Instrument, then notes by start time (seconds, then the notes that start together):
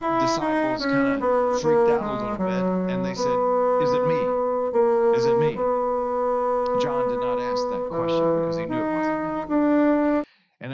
bassoon
0.01 E4
0.40 D#4
0.79 C#4
1.20 B3
1.62 A#3
2.00 G#3
2.37 F#3
3.15 B3
4.72 A#3
5.55 B3
7.90 E3
8.67 D#4
9.48 D4